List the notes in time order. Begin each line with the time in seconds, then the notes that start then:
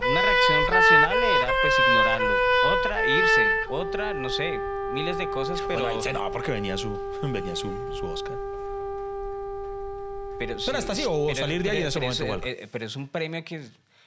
0.01 B4
0.71 A4
1.10 B4
1.47 C5
2.18 B4
2.95 A4
3.66 G4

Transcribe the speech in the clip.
Una reacción razonable era pues ignorarlo. Otra, irse. Otra, no sé, miles de cosas, pero... Bueno, se no, porque venía su, venía su, su Oscar. Pero, Pero hasta así, o salir de ahí en ese momento es, igual. eh, pero es un premio que